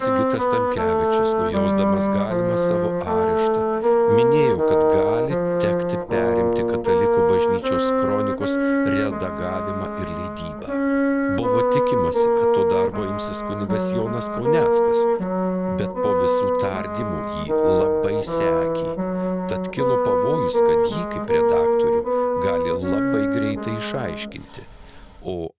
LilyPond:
\new Staff \with { instrumentName = "bassoon" } { \time 4/4 \tempo 4 = 79 c'8 b8 a4 g4 f4 | a4 ais4 dis4 f4 | ais,4 ais4 c'4 cis'4 | gis2 cis'4 b4 |
ais4 gis4 fis8 gis8 ais4 | fis4 b4 gis4 dis4 | e4 fis4 b4 ais8 gis8 | ais4 b4 cis'4 gis4 | }